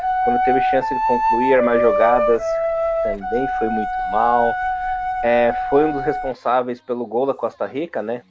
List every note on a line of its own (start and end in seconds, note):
0.00 0.79 F#5
0.80 1.57 A5
1.57 2.36 D5
2.37 3.16 E5
3.20 6.32 F#5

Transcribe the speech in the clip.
Quando teve chance de concluir mais jogadas, também foi muito mal. É, foi um dos responsáveis pelo gol da Costa Rica, né?